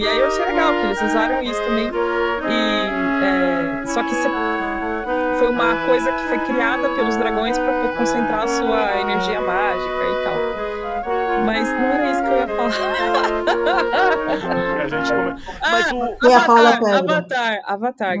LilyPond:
<<
  \new Staff \with { instrumentName = "flute" } { \time 4/4 \tempo 4 = 125 dis''4 f''4 g''4 dis''4 | cis''4 dis''4 e''2 | gis''4 fis''2~ fis''8 gis''8~ | gis''2~ gis''8 fis''4.~ |
fis''8 gis''4 fis''2 dis''8~ | dis''2~ dis''8 f''8 fis''4 | gis''8 fis''8 f''4 dis''4 f''8 dis''8 | cis''8 c''8 cis''4 c''4 ais'4 | }
  \new Staff \with { instrumentName = "oboe" } { \time 4/4 ais'2. c''4 | ais'4 gis'2. | cis''2~ cis''8 b'4.~ | b'4. cis''2 b'8~ |
b'4. cis''8 b'8 ais'4 b'8~ | b'2. cis''4 | gis'4. ais'8 c''2 | ais'2 a'4 f'4 | }
  \new Staff \with { instrumentName = "clarinet" } { \time 4/4 g'4 f'4 dis'4 gis'4 | f'4 dis'4 cis'2 | e'2~ e'8 dis'4 e'8~ | e'2.~ e'8 dis'8~ |
dis'8 e'8 dis'8 cis'4 fis'4.~ | fis'2 gis'4 fis'8 f'8 | dis'4 f'8 g'8 gis'8 fis'8 f'4~ | f'4 fis'8 dis'8 c'8 cis'16 dis'16 cis'4 | }
  \new Staff \with { instrumentName = "bassoon" } { \time 4/4 dis'4 d'4 dis'4 gis4 | ais4 c'4 cis'2~ | cis'8 b8 a8 gis8 a8 b4 e8~ | e8 e'8 dis'8 cis'8 b8 a4 b8~ |
b8 e4 ais4 gis8 fis8 b8~ | b4. ais8 gis4 ais4 | c'4 cis'4 gis4 a4 | ais4 dis4 f4 ais,4 | }
>>